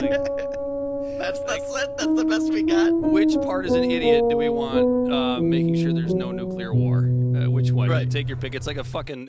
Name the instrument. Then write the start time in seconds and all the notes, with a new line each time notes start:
tuba
0.00 C#4
2.00 D#4
2.67 E4
3.02 D#4
3.32 C#4
3.67 B3
4.02 A#3
4.72 B3
5.36 E3
6.07 F#3
6.72 B2